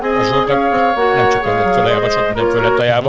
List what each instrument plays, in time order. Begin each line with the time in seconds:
0.00 bassoon C4, clarinet G#4, oboe D#5, flute G#5
0.46 bassoon C#4, oboe C#5, flute F5
0.71 bassoon C4
0.95 bassoon A#3, clarinet F#4, flute F#5
1.39 bassoon G#3, clarinet G#4, flute F5
1.63 bassoon F#3
1.88 bassoon G#3, oboe C5, flute D#5
2.34 bassoon A#3, clarinet F4, oboe A#4, flute C#5
2.56 clarinet F#4